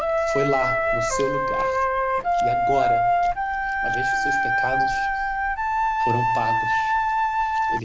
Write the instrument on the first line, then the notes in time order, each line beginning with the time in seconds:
flute
0.00 E5
1.10 C5
2.23 F5
3.34 G5
5.56 A5